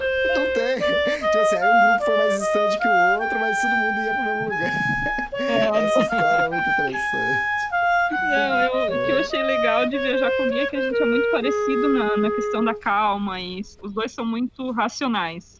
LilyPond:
\new Staff \with { instrumentName = "clarinet" } { \time 4/4 \tempo 4 = 150 c''2 d''4 dis''4 | f''4 d''4 dis''4 f''4 | g''2.~ g''16 gis''8.~ | gis''4~ gis''16 cis''4 dis''4 f''8.~ |
f''16 g''4 gis''2 f''8.~ | f''16 fis''4 f''8 dis''8 cis''4 dis''8.~ | dis''8. cis''8 c''4 cis''8 c''8 ais'8.~ | ais'8 gis'2.~ gis'8 | }